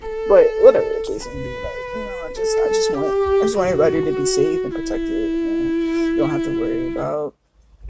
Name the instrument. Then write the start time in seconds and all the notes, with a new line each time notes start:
viola
0.02 A4
1.20 B4
2.36 A4
2.94 G4
3.55 F#4
4.71 E4